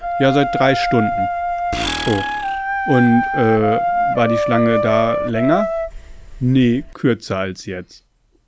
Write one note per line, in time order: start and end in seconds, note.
0.00 1.85 F5
1.85 2.43 G#5
2.43 3.58 G5
3.60 4.15 F5
4.15 5.30 D5
5.32 5.90 E5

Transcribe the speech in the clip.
Ja, seit drei Stunden. Oh. Und äh, war die Schlange da länger? Nee, kürzer als jetzt.